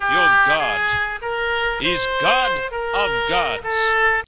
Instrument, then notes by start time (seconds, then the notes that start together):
oboe
0.00 G4
0.58 G#4
1.21 A#4
1.84 C5
2.71 A#4
3.63 A4